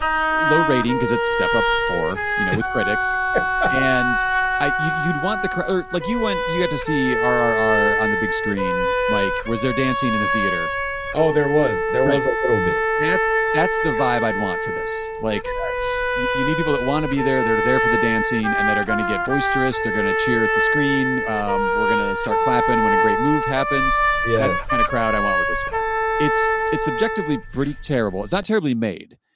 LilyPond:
\new Staff \with { instrumentName = "oboe" } { \time 4/4 \tempo 4 = 70 dis'4 ais'4. gis'8 fis'4~ | fis'2. b'4 | a'2 b'4 cis''4~ | cis''4 a'2.~ |
a'2 b'2 | a'4. g'8 f'8 g'8 a'4~ | a'4 ais'4 a'4. d''8~ | d''8 cis''16 d''16 cis''4 a'2 | }